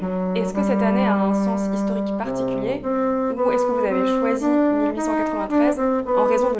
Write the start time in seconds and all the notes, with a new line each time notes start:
0.00 F#3
0.52 G3
2.23 C3
2.82 C4
3.35 B3
3.88 C4
4.40 D4
4.96 D#4
5.49 D4
5.76 C4
6.05 B3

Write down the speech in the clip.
Est-ce que cette année a un sens historique particulier ou est-ce que vous avez choisi 1893 en raison de